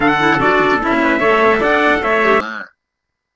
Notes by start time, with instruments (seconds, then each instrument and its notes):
0.00 cello D3, clarinet D4, trumpet A4 F#5
0.19 clarinet E4
0.38 cello D4, clarinet F#4, trumpet D5
0.80 cello C#4, clarinet E4, trumpet E5
1.03 trumpet B4
1.19 cello A3, clarinet A4, trumpet C#5
1.59 cello D4, trumpet D5 F#5
2.02 cello A3, trumpet C#5 E5
2.22 clarinet G4